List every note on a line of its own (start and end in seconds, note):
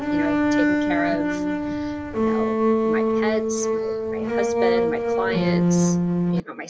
0.00 2.14 D4
2.14 4.27 A3
4.27 5.34 A#3
5.34 6.40 F3